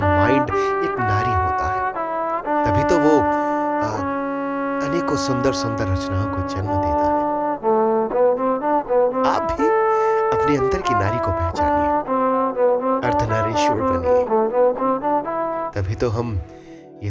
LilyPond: \new Staff \with { instrumentName = "trombone" } { \time 4/4 \tempo 4 = 122 d'4 g'4 fis'2 | e'4 d'2. | cis'1~ | cis'4. d'2 a8~ |
a8 b8 c'8 d'8 b8 c'8 e'8 a'8~ | a'4. g'8 f'8 e'4 d'8~ | d'8 c'4 b8 c'8 d'8 e'8 d'8 | c'8 b8 a8 b8 c'8 d'8 e'4 | }